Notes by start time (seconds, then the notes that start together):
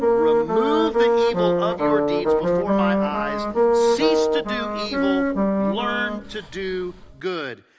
0.00 A#3
0.47 A3
0.92 A#3
1.33 F3
1.78 D3
2.23 D#3
2.41 F3
2.66 G3
3.11 G#3
3.54 A#3
3.98 D#3
4.44 G#3
4.91 C#4
5.34 G3
5.76 G#3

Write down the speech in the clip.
Remove the evil of your deeds before my eyes. Cease to do evil. Learn to do good.